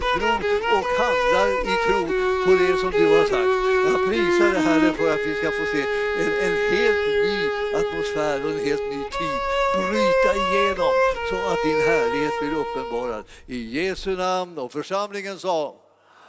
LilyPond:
\new Staff \with { instrumentName = "violin" } { \time 4/4 \tempo 4 = 145 b'8 ais'8 gis'8 ais'8 b'2 | ais'4 fis'2 gis'4 | fis'2 f'4 dis'4 | gis'1~ |
gis'1~ | gis'2 cis''2 | c''4 cis''4 c''4 ais'4~ | ais'1 | }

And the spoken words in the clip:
tro och handlar i tro på det som du har sagt. Jag prisar dig Herre för att vi ska få se en, en helt ny atmosfär och en helt ny tid bryta igenom så att din härlighet blir uppenbarad. I Jesu namn och församlingen sa